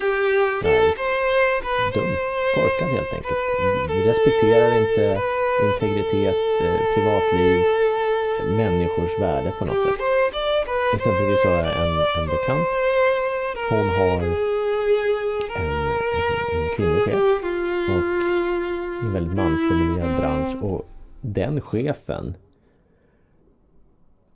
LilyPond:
\new Staff \with { instrumentName = "violin" } { \time 4/4 \tempo 4 = 93 g'4 a'8 c''4 b'8 c''4~ | c''4 b'4 a'2 | b'4 a'2.~ | a'2. g'8 c''8 |
d''8 b'8 c''4 d''4 c''4~ | c''4 ais'4 gis'2 | ais'2 gis'8 g'8 f'4~ | f'2 e'4 c'4 | }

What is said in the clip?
är dum, korkad helt enkelt. Respekterar inte integritet, eh, privatliv, människors värde på något sätt. Exempelvis har jag en, en bekant. Hon har en, en, en kvinnlig chef. Och i en väldigt mansdominerad bransch. Och den chefen